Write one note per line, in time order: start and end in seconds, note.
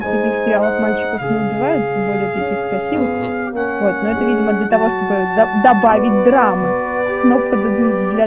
0.00 1.20 G#3
0.00 1.20 D#4
0.00 1.19 C5
0.00 0.59 G#5
0.61 1.18 F#5
1.18 2.36 C#3
1.18 3.54 G#4
1.18 5.89 C#5
1.18 3.53 F5
2.36 2.95 C#4
2.95 3.52 B3
3.52 4.11 A#3
3.52 4.70 C#4
3.52 4.71 F#5
4.15 4.70 G#3
4.70 5.88 F#3
4.70 7.05 F#4
4.70 5.87 A5
5.87 8.24 B3
5.87 8.24 B4
5.87 8.22 D5
7.07 8.24 G4